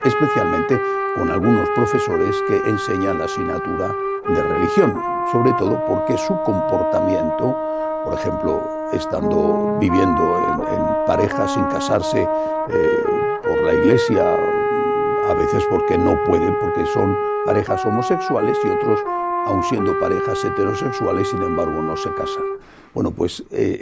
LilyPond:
\new Staff \with { instrumentName = "trombone" } { \time 4/4 \tempo 4 = 85 gis'4 g'4 gis'4 g'4~ | g'2 gis'4 f'4 | dis'1~ | dis'4 gis4 f'4 dis'4 |
cis'4 dis'4 ais'8 gis'8 ais'4 | gis'1~ | gis'4 fis'4 gis'4 f'4 | g'1 | }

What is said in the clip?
especialmente con algunos profesores que enseñan la asignatura de religión, sobre todo porque su comportamiento, por ejemplo, estando viviendo en, parejas sin casarse eh, por la iglesia, a veces porque no pueden, porque son parejas homosexuales y otros aun siendo parejas heterosexuales, sin embargo, no se casan. Bueno, pues eh,